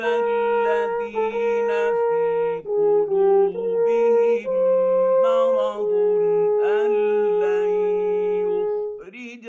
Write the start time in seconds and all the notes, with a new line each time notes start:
0.02 A#4
1.14 A4
1.31 A#4
2.65 G#4
3.07 G4
3.54 A#4
4.44 C5
5.74 G#4